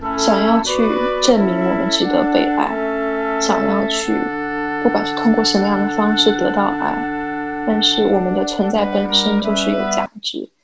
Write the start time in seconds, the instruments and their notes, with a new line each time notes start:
0.00 bassoon A3, clarinet C#4, oboe E4, flute A4
0.64 bassoon B3, clarinet F#4, oboe B4, flute D5
1.33 bassoon C#4, clarinet E4, oboe A4, flute E5
1.99 bassoon D4, clarinet D4, flute F#5
2.68 bassoon A3, clarinet C#4, flute E5
4.02 bassoon D3, clarinet D4, flute F#5
8.09 bassoon D4
8.74 bassoon G3, oboe B4
9.08 oboe A#4
9.42 clarinet C#4, oboe B4, flute E5
9.75 clarinet B3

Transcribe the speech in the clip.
想要去证明我们值得被爱，想要去不管是通过什么样的方式得到爱，但是我们的存在本身就是有价值，